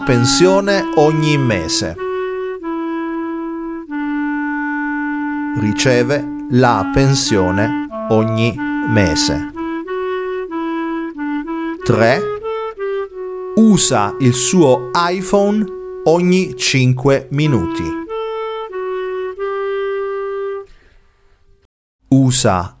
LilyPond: \new Staff \with { instrumentName = "clarinet" } { \time 4/4 \tempo 4 = 93 cis'4 e'2 fis'4 | e'2 d'2~ | d'2~ d'16 cis'4 d'8.~ | d'16 a4 d'4. e'8 fis'8.~ |
fis'16 e'4 d'8 e'8 fis'8 gis'8 a'8 g'16~ | g'16 fis'2.~ fis'8.~ | fis'2. e'4 | a'4 fis'4 g'2 | }